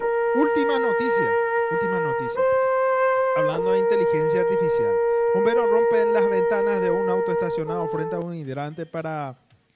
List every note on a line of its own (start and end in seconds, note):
0.00 2.35 A#4
2.35 3.53 C5
3.54 7.64 A#4
7.64 8.22 A4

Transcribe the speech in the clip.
última noticia. Última noticia. Hablando de inteligencia artificial. Bomberos rompen las ventanas de un auto estacionado frente a un hidrante para